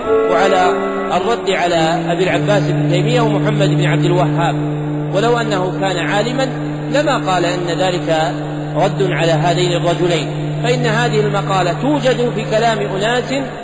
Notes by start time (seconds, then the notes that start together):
0.00 A3 C#4 A4 E5
0.59 G3
1.13 F#3 D4 F#5
1.71 E3
2.28 D3